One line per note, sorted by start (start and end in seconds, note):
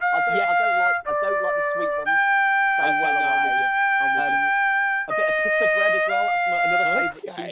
0.00 1.02 F5
1.05 2.05 D5
2.05 5.09 G5
5.09 6.09 D#5
6.09 7.10 F5